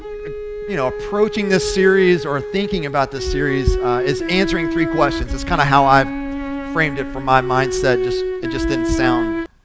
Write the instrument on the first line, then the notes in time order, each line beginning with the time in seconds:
viola
0.00 G#4
3.15 F#4
4.20 E4
5.26 C#4
7.38 F#4
8.42 E4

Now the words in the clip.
you know, approaching this series or thinking about this series uh, is answering three questions. It's kind of how I've framed it from my mindset, just it just didn't sound